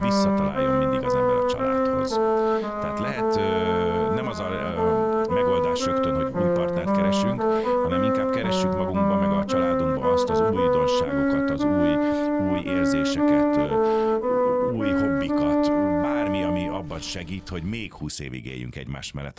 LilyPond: \new Staff \with { instrumentName = "bassoon" } { \time 4/4 \tempo 4 = 114 g4 c'4 b4 c'4 | a4 gis4 a2 | gis4 a4 b4 c'4 | f4 g4 a8 b8 c'4 |
fis4 g4 c'4 b8 a8 | b4 cis'4 d'2 | cis'4 d'4 a4 b4 | cis'4 d'2. | }